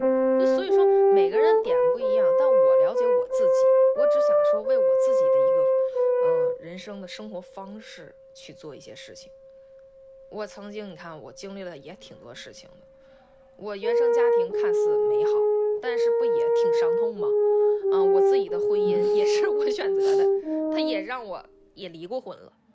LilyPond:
\new Staff \with { instrumentName = "horn" } { \time 4/4 \tempo 4 = 91 c'4 g'4 a'8 b'8 c''4~ | c''8 b'8 c''4 d''4 c''4~ | c''4 b'4 c''2~ | c''1~ |
c''1~ | c''4 ais'4 gis'2 | ais'2 gis'4 g'4 | gis'2 g'4 dis'4 | }